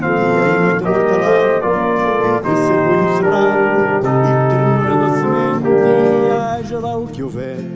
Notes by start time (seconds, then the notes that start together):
0.00 F3 C4 A4 F5
0.84 G3 G4 A#4 D#5
1.22 A3 C5
1.61 A#3 F4 A#4 D5
2.03 A4
2.43 D#3 D#4 G4 C5
2.84 F3
3.22 G3 D4 A#4
4.00 C3 D#4 A4
4.81 D3 D4 F#4
5.21 C4
5.62 G3 A#3 D4 G4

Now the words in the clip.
Dia e noite amor calado, hei de ser punho cerrado e ternura docemente. E haja lá o que houver,